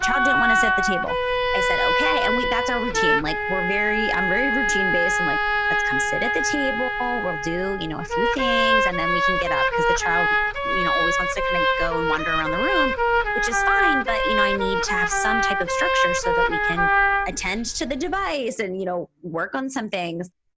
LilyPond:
\new Staff \with { instrumentName = "oboe" } { \time 4/4 \tempo 4 = 111 fis'2 b'2~ | b'4. a'8 gis'2~ | gis'1~ | gis'2. ais'8 c''8~ |
c''8 cis''4 c''8 ais'8 gis'4 cis''8~ | cis''4 c''4 ais'8 dis''8 c''4 | ais'8 gis'8 g'4 c''4 ais'8 gis'8 | g'4 c''4 ais'8 gis'8 g'4 | }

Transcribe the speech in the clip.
Child didn't want to sit at the table. I said, okay, and we that's our routine. Like we're very, I'm very routine based, and like let's come sit at the table. We'll do, you know, a few things, and then we can get up because the child you know always wants to kind of go and wander around the room which is fine but you know i need to have some type of structure so that we can attend to the device and you know work on some things